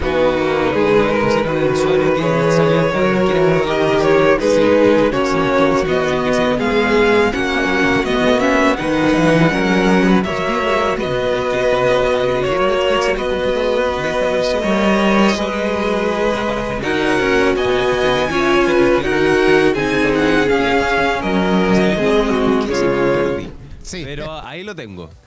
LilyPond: <<
  \new Staff \with { instrumentName = "violin" } { \time 4/4 \tempo 4 = 82 b'2. cis''4~ | cis''4 dis''8 cis''8 b'4 cis''4 | dis''4 f''4 fis''4 dis''8 e''8 | fis''2 e''4 dis''4~ |
dis''4 cis''4 dis''2~ | dis''2. fis''4 | gis''2 fis''4 gis''8 fis''8 | f''4 dis''2 cis''4 | }
  \new Staff \with { instrumentName = "violin" } { \time 4/4 fis'4 gis'8 ais'8 b'2 | ais'2 gis'4 fis'4~ | fis'4 gis'4 fis'2 | b'4 ais'8. b'16 cis''4 b'4~ |
b'4 cis''4 b'2 | cis''4 b'2 ais'4 | dis''4 cis''8 b'8 ais'4 gis'4~ | gis'4 ais'4 gis'8 fis'8 f'4 | }
  \new Staff \with { instrumentName = "viola" } { \time 4/4 dis'2 fis'4 gis'4 | fis'4 g'4 dis'4 cis'4 | b2 cis'4 b8 cis'8 | dis'4 cis'4 fis'2~ |
fis'1 | ais'4 gis'2 fis'4~ | fis'4 f'4 fis'4 dis'4 | cis'2 c'4 gis4 | }
  \new Staff \with { instrumentName = "cello" } { \time 4/4 b8 ais8 gis4 dis4 e4 | fis8 e8 dis4 gis4 ais4 | b4 gis4 ais4 b4 | dis8 e8 fis4 ais4 b4~ |
b4 ais4 b2 | g4 gis2 dis'8 cis'8 | b4 cis'4 dis'4 c'4 | cis'4 fis4 gis4 cis4 | }
>>